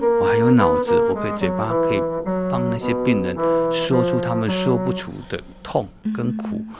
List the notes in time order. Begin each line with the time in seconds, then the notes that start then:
0.00 A#3
0.57 B3
0.86 A#3
1.13 G#3
1.39 F#3
1.66 E3
2.25 F#3
2.79 B2
3.35 E3
3.89 F3
4.46 F#3